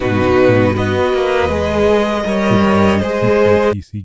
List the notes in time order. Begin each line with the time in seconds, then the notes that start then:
0.00 B2 D#4 F#4 B4
0.73 B3 F#4 B4 D#5
1.13 A#3
1.49 G#3 G#4
2.25 G3 A#4 C#5
3.00 G#3 G#4 C5